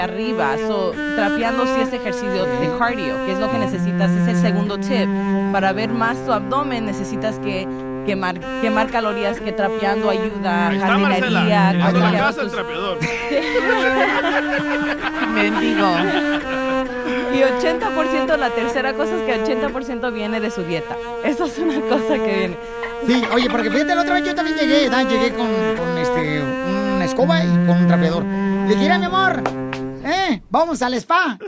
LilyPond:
\new Staff \with { instrumentName = "cello" } { \time 4/4 \tempo 4 = 64 a4 d'8 c'8 b4 c'4 | f4 g4 c2~ | c4 c'8 ais8 a4 g4 | f4 ais4. c'8 d'4 |
dis'4 d'8 c'8 b4 c'8 ais8 | a4 ais2 a4 | ais4 d'4 dis'8 c'8 a8 b8 | c'4 f4 g4 c4 | }